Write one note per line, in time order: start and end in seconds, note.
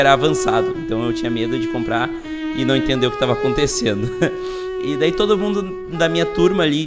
0.00 0.73 F#4
0.73 2.22 E4
2.24 2.94 D#4
2.94 3.68 G#4
3.70 5.92 F#4
5.94 6.65 G#4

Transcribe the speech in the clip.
era avançado, então eu tinha medo de comprar e não entender o que estava acontecendo. e daí todo mundo da minha turma ali